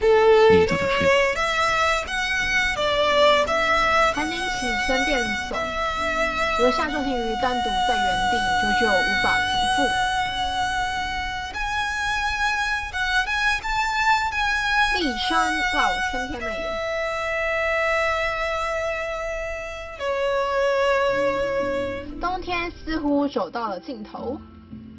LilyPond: \new Staff \with { instrumentName = "violin" } { \time 4/4 \tempo 4 = 87 a'4 cis''4 e''4 fis''4 | d''4 e''4 fis''2 | e''2 fis''2~ | fis''1~ |
fis''8. gis''2 fis''8 gis''8 a''16~ | a''8. gis''4 fis''2 e''16~ | e''1~ | e''4 cis''2. | }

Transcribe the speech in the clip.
你也早点睡吧。韩宁起身便走，留下周庭瑜单独在原地，久久无法平复。立春，哇哦，春天了耶！冬天似乎走到了尽头，